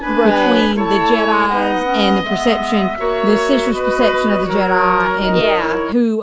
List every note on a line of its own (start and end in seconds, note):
0.00 0.74 B3
0.00 0.75 D4
0.00 0.75 B4
0.00 0.74 G#5
0.74 1.48 A3
0.74 1.49 E4
0.74 1.49 C#5
0.74 1.15 A5
1.15 1.47 G#5
1.47 2.23 B3
1.47 1.84 D#4
1.47 2.97 D#5
1.47 2.21 F#5
1.84 2.21 C#4
2.23 2.97 G#3
2.23 2.97 B3
2.23 3.73 E5
2.97 3.71 A#3
2.97 5.57 F#4
2.97 3.73 C#5
3.71 4.46 B3
3.71 4.48 B4
3.71 4.46 D#5
4.46 5.19 F#3
4.46 5.92 A#4
4.46 5.20 C#5
5.19 5.92 D#3
5.19 5.59 D#5
5.57 5.92 E4
5.57 5.92 C#5